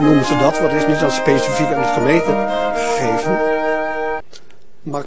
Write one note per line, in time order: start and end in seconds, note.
0.00 0.25 C4
0.00 0.23 G#4
0.00 0.25 D#5
0.00 0.49 G#5
0.23 0.50 D4
0.23 0.48 F4
0.23 0.49 F5
0.49 1.74 D#4
0.49 0.74 D#4
0.49 0.98 A#4
0.49 1.48 G5
0.74 0.97 D4
0.97 1.22 C4
0.97 1.73 C5
1.24 1.47 A#3
1.47 1.71 G#3
1.47 1.99 F5
1.73 1.97 A#3
1.73 2.23 D4
1.73 2.47 A#4
1.97 2.22 G#3
1.97 2.23 D#5
2.23 2.48 G3
2.23 2.98 D#4
2.23 3.21 F5
2.48 2.73 G#3
2.48 2.72 C5
2.73 3.22 A#3
2.73 4.20 A#4
2.99 3.23 D4
3.21 4.20 D#3
3.21 4.20 D#4
3.21 4.20 G5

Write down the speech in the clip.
noemen ze dat, wat is niet aan specifiek aan de gemeente gegeven. Maar